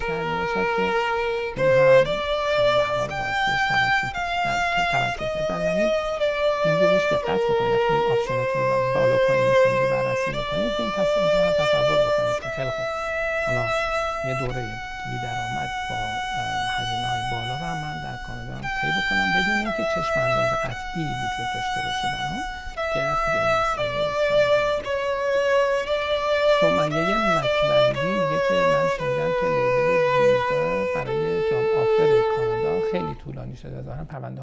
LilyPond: \new Staff \with { instrumentName = "violin" } { \time 4/4 \tempo 4 = 58 ais'4. c''8 d''4 g''4 | f''4 dis''4 d''4 ais'4 | c''2 d''2 | e''2 fis''2~ |
fis''2 g''4 e''4 | fis''2 e''4 d''4 | cis''4 d''4 e''8 d''8 cis''4 | b'2 a'2 | }